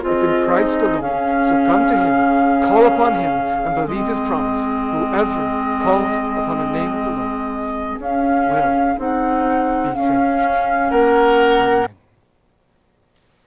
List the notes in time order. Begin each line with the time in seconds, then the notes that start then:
0.00 C4 F4 G#4 D#5
0.53 D#4
1.00 C#4 F5
1.93 C#3
3.86 G#3 C4 D#5
7.98 C#4 F5
8.97 C4 D#4 F#5
9.92 C#4 F5
10.90 A#3 A#4 F#5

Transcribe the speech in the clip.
It's in Christ alone. So come to Him, call upon Him, and believe His promise. Whoever calls upon the name of the Lord will be saved. Amen.